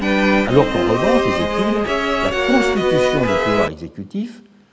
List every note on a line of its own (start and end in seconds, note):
0.00 0.46 G3
0.00 0.47 D4
0.00 0.48 B4
0.00 0.47 G5
0.47 1.38 C4
0.47 0.71 D#4
0.47 1.85 C5
0.47 1.86 D#5
0.73 0.93 F4
0.93 1.39 G4
1.38 1.84 G#3
1.38 2.30 G#4
1.85 2.32 C#4
1.85 2.76 C#5
1.85 2.31 E5
2.30 2.77 A#3
2.30 3.23 F#4
2.30 2.75 F#5
2.75 3.23 B3
2.75 3.68 B4
2.75 3.21 D#5
3.23 3.45 A#3
3.23 3.68 G#4
3.23 3.68 E5
3.45 3.68 G#3